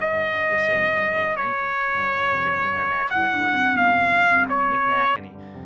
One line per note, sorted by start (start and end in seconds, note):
0.00 1.36 D#5
1.36 3.08 C#5
3.10 3.76 F#5
3.76 4.45 F5
4.49 5.16 C#5